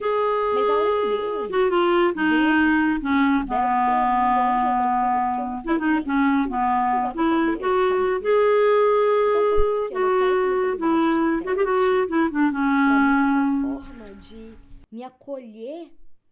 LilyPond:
\new Staff \with { instrumentName = "clarinet" } { \time 4/4 \tempo 4 = 139 gis'2.~ gis'8 fis'8 | f'4 dis'2 cis'4 | b1~ | b4 e'8 dis'8 cis'4 b4~ |
b8 e'4 fis'4. gis'4~ | gis'2. fis'4~ | fis'4 e'4. fis'16 g'16 fis'4 | e'8 d'8 cis'2. | }